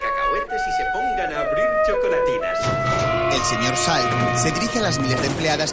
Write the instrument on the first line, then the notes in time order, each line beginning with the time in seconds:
flute
0.00 C#5
0.47 F#5
1.34 E5
1.45 D#5
1.92 B4
2.40 E5
3.34 D#5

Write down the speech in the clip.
cacahuetes y se pongan a abrir chocolatinas. El señor Sal se dirige a las miles de empleadas